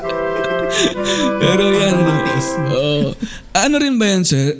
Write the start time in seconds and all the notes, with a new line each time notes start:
0.00 E3 G4 C5 E5
0.48 F3
0.93 G3 F4 B4 D5
1.17 E4
1.39 F4
1.85 C3 E4 G4 C5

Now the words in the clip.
Pero yan, oo. ano rin ba yan, sir?